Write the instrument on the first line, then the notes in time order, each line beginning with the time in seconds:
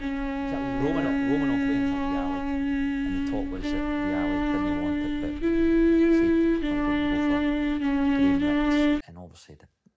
viola
0.00 C#4
3.62 D4
5.41 E4
6.62 D4
7.80 C#4
8.40 D4